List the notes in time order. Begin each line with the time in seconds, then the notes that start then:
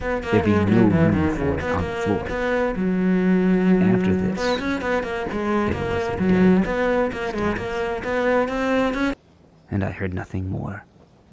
0.00 B3
0.23 A#3
0.44 G#3
0.69 F#3
0.91 E3
1.12 D#3
1.36 C#3
1.60 B3
1.79 A#3
2.29 B3
2.75 F#3
4.36 B3
4.59 C#4
4.81 B3
5.03 A#3
5.32 G#3
5.72 A#3
6.18 F#3
6.65 B3
7.12 A#3
7.33 G#3
7.57 A#3
8.03 B3
8.48 C4
8.94 C#4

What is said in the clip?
there being no room for it on the floor. After this, there was a dead stillness, and I heard nothing more